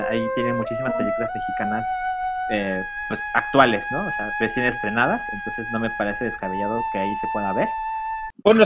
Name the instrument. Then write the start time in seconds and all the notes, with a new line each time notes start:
flute
0.00 C5
0.64 E5
1.28 F#5
2.55 G#5
6.40 A5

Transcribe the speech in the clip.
ahí tienen muchísimas películas mexicanas eh, pues actuales, ¿no? O sea, recién estrenadas, entonces no me parece descabellado que ahí se pueda ver. Bueno,